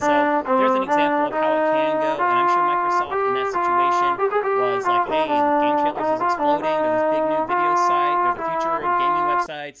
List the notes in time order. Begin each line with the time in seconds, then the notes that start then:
0.00 D4
0.46 C4
0.86 D4
1.31 D#4
2.18 F4
3.10 G4
3.53 F4
4.18 G4
4.31 G#4
4.43 G4
4.84 F4
5.09 D#4
5.28 D4
5.98 D#4
6.20 F4
6.38 D4
6.61 D#4
7.48 F4
8.37 E4
8.82 F4